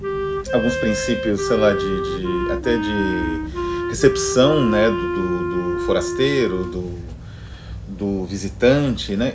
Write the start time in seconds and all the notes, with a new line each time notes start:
0.00 G4
0.45 C5
1.35 G4
2.21 F4
2.60 D#4
3.52 F4
3.97 G4
4.39 F4